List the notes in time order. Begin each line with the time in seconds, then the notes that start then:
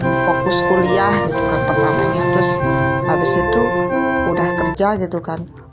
0.00 C3 E4 C5 G5
0.43 F3 F4 A5
0.76 D4
0.84 A#3 D5 A#5
1.29 E4 C5 G5
1.64 D4
1.72 A3 E4
1.95 G3
2.13 F3 F4 A5
2.58 C3 E4 G5
3.01 F3 F4 A5
3.20 G3
3.45 A3
3.67 F3
3.88 C4 E4 G5
4.31 F3 F4 A5
4.54 E4